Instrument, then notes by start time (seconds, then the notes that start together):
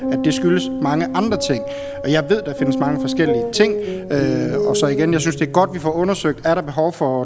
tuba
0.00 C4
1.29 C#4
2.57 C4
3.24 A#3
3.53 G#3
3.84 F#3
4.17 D#3
4.49 G#3
5.10 C#3